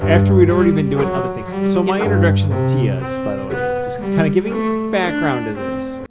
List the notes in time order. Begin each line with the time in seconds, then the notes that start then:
0.00 G2
0.49 G3
1.01 F#3
1.51 G3
2.02 G2
2.52 C3
3.00 C4
3.52 B3
4.01 G3
4.53 A3
5.05 D4
5.55 C4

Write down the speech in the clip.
After we'd already been doing other things. So my introduction to Tia's, by the way, just kind of giving background to this,